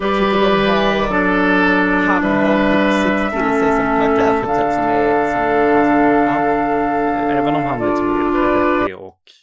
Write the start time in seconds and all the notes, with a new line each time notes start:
0.00 G3 G4 B4 D5
1.09 F#3 D4 A4
2.20 G3 B4 E5
3.31 A3 C#4 A4
4.44 D3 D4 F5
7.78 D4 F4 D5
8.33 B4